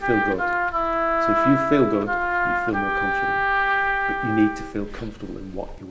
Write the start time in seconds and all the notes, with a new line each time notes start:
0.00 G4
0.37 F4
0.71 E4
2.05 F4
2.72 G4